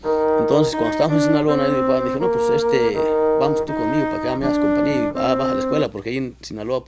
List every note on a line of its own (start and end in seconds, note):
0.03 0.72 D#3
0.72 1.08 D#4
1.08 1.45 D4
1.47 2.20 C4
2.20 2.93 A#3
2.93 3.66 D#3
3.66 4.39 D#4
4.41 5.14 D4
5.14 5.86 C4